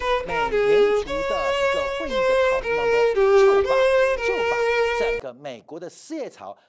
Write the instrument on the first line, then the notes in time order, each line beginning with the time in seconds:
violin
0.00 B4
0.28 A#4
0.51 G#4
1.06 C#5
2.09 C5
2.62 A#4
3.14 G4
3.64 C5
4.16 A#4